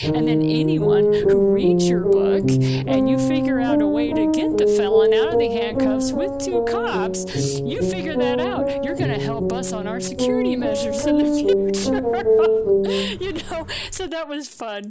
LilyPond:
\new Staff \with { instrumentName = "tuba" } { \time 4/4 \tempo 4 = 147 dis2 gis4 g4 | f4 g4 c4 c'4~ | c'4 d'4 dis'4 gis4 | a4 ais4 c'4 cis'4 |
ais4 fis4 cis4 fis4 | b4 cis'4 cis4 fis4~ | fis4 b4 cis'4 d'4 | g4 c'8 ais8 a4 g4 | }